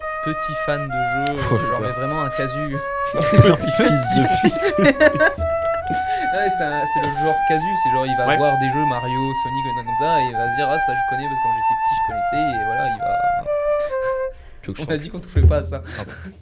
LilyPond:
\new Staff \with { instrumentName = "flute" } { \time 4/4 \tempo 4 = 134 dis''2 f''4 cis''4 | dis''2 cis''4 d''4 | e''4 fis''4 e''8 d''8 cis''4 | e''4 fis''2 a''4 |
g''4 a''4 g''4. a''8 | ais''2 a''4 g''4~ | g''4 a''2 f''4 | g''4 f''4 d''4 c''4 | }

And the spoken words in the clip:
petit fan de jeux. Oh, j'ai genre, mais vraiment un casu. Petit fils de mais c'est le joueur casu. C'est genre, il va Ouais. voir des jeux Mario, Sonic, ou des trucs comme ça et il va se dire, ah, ça je connais parce que quand j'étais petit, je connaissais. Et voilà, il va. On a dit qu'on touchait pas à ça.